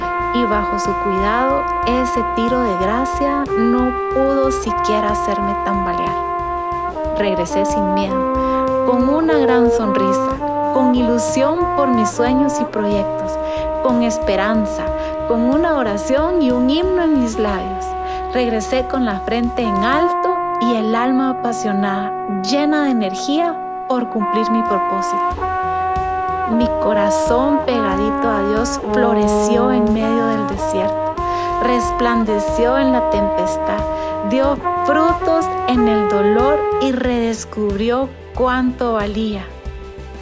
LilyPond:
\new Staff \with { instrumentName = "trombone" } { \time 4/4 \tempo 4 = 52 f'2. g'4 | f'2 dis'8 d'8 c'4 | ais8 c'8 d'8 dis'8 f'8 d'8 dis'4~ | dis'2. fis'4~ |
fis'4 f'4 fis'2~ | fis'4 f'4 fis'4 dis'4 | cis'4 gis4 cis'8 dis'8 f'4 | dis'2 f'8 fis'8 gis'4 | }